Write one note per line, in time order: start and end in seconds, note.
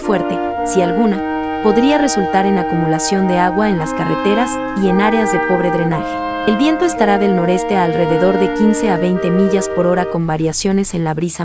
0.00 0.54 D4
0.00 0.54 F4
0.00 3.76 A#4
0.00 1.10 F5
0.55 1.08 A#3
0.55 1.08 D4
1.08 1.61 D#4
1.08 8.05 D#4
1.08 3.75 G5
1.61 2.69 D#3
2.71 3.75 D#4
3.75 4.82 C4
3.75 4.85 C5
3.75 4.82 G#5
4.82 5.90 A#3
4.82 5.89 G4
4.82 5.89 G5
5.89 6.94 G#3
5.89 6.96 C5
5.89 8.57 F5
6.94 9.09 A#3
6.94 10.18 A#4
8.05 9.12 D4
8.60 10.21 D#5
9.12 10.19 D#3
9.12 10.19 G4